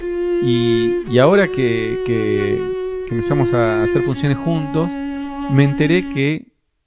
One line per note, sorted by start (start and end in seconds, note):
0.00 1.03 F4
1.06 3.08 F#4
3.08 4.12 F4
4.13 6.20 C#4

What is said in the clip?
y, y ahora que, que- que empezamos a hacer funciones juntos, me enteré que